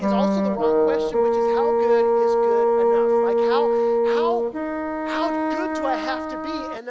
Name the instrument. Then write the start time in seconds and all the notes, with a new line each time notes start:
bassoon
0.00 G3
0.57 D#3
1.11 A#3
4.52 D#4